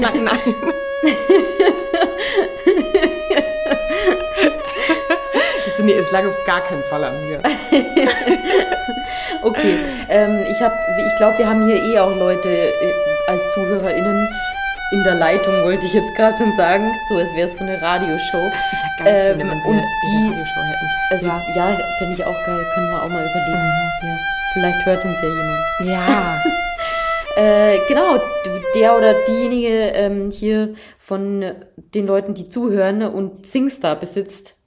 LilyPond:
\new Staff \with { instrumentName = "violin" } { \time 4/4 \tempo 4 = 65 cis''2. dis''4~ | dis''4 cis''2. | fis''2. e''4~ | e''4 d''2 e''8 fis''16 g''16 |
fis''8 d''8 a''2 g''4~ | g''4 a''4 g''4 f''4 | e''4 f''4 g''4 e''4 | f''4 e''8 d''4. c''4 | }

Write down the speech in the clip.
Nein. So, nee, es lag auf gar keinen Fall an mir. Okay, ähm, ich habe, ich glaube, wir haben hier eh auch Leute äh, als ZuhörerInnen in der Leitung, wollte ich jetzt gerade schon sagen. So, es wäre so eine Radioshow. Was ich ja geil finde, wenn wir und in die, der Radioshow hätten. also ja. ja, fände ich auch geil, können wir auch mal überlegen. Hier, vielleicht hört uns ja jemand. Ja. Äh, genau, der oder diejenige ähm, hier von den Leuten, die zuhören und Singstar besitzt,